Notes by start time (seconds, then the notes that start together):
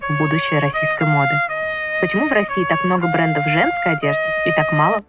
0.01 C#5
0.73 D#5
0.99 F5
1.48 D#5
2.48 C#5
3.01 F5
4.01 D#5